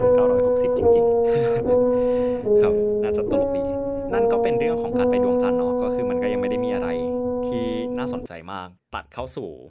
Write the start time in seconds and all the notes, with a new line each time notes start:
0.00 B3
0.81 A#3
1.65 B3
2.44 G#3
3.30 C#4
4.10 A#3
4.92 B3